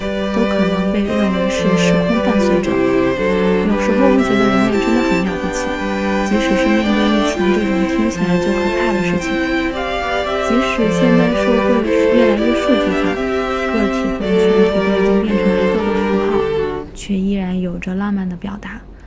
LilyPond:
<<
  \new Staff \with { instrumentName = "violin" } { \time 4/4 \tempo 4 = 114 d''2 dis''8 d''4.~ | d''4 c''2 b'4 | e''4 a''4 g''2~ | g''2.~ g''8 a''8~ |
a''4. g''4 f''4 e''8~ | e''8 d''2 c''4 d''8~ | d''8 e''16 f''16 e''2 d''4~ | d''4 c''4 ais'4 a'4 | }
  \new Staff \with { instrumentName = "violin" } { \time 4/4 b'2 c''2 | b'4 g'4 a'4 g'4~ | g'2. b'4 | c''4 d''4 b'8 c''4.~ |
c''2~ c''8 d''4. | c''4. b'4 a'4 g'8~ | g'2. a'4 | ais'4 a'4. g'4 fis'8 | }
  \new Staff \with { instrumentName = "viola" } { \time 4/4 g'2. a'4 | g'8 f'8 e'4 d'2 | c'4 e'4 d'2 | e'4 d'4 f'8 e'4 f'8~ |
f'4. e'4 g'4.~ | g'8 a'4 g'4 e'8 f'8 e'8 | d'4 c'2 a4 | g4 d'2. | }
  \new Staff \with { instrumentName = "cello" } { \time 4/4 g2 c'4 f4 | g4 c4 fis4 g4 | c4 c'4 b4 g4 | c'4 b8 a8 g8 c'4 f8 |
g8 a8 f8 c'4. b8 c'8~ | c'8 f4 g4 a4 b8~ | b4 c'2 fis4 | g4 fis4 g4 d4 | }
>>